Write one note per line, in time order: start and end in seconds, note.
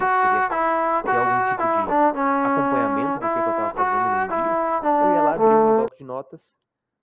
0.00 0.50 F#4
0.50 1.04 E4
1.06 1.58 F#4
1.58 1.85 E4
1.89 2.14 D4
2.14 3.21 C#4
3.21 3.75 E4
3.77 4.29 F#4
4.29 4.82 E4
4.82 5.35 D4
5.36 5.88 A3